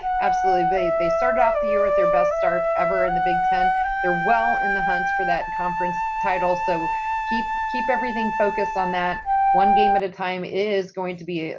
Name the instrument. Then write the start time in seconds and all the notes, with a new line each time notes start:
flute
0.00 F#5
0.77 E5
1.54 D5
2.30 E5
3.07 F#5
3.83 G5
5.39 A5
9.24 G5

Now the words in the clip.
absolutely. They they started off the year with their best start ever in the Big 10. They're well in the hunt for that conference title, so keep keep everything focused on that one game at a time is going to be,